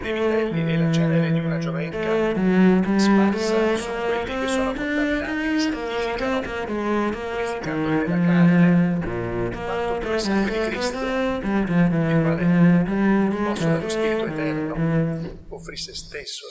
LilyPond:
\new Staff \with { instrumentName = "cello" } { \time 4/4 \tempo 4 = 126 a4 e2. | a4 fis4 g4 a4 | ais4 c'4 d'4 dis'4 | ais4 c'8 ais8 gis4 ais4 |
dis4 f2 ais,4 | ais4 a8 g8 a8 b8 c'4 | g8 f8 e4 f4 g4 | gis8 e8 a4 dis4 e4 | }